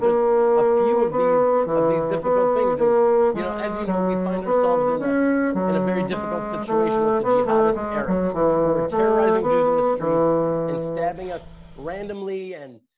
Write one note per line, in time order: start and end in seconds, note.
0.00 1.11 A#3
1.11 1.65 B3
1.65 2.21 E3
2.21 2.77 B3
2.78 3.33 A#3
3.33 3.86 G#3
3.86 4.41 F#3
4.44 4.98 B3
4.98 5.54 C#4
5.54 6.09 F#3
6.10 6.65 G#3
6.66 7.22 A3
7.22 7.45 B3
7.45 7.73 A3
7.74 8.02 G#3
8.07 8.33 F#3
8.33 8.88 E3
8.90 9.41 A3
9.41 9.97 B3
9.99 11.10 E3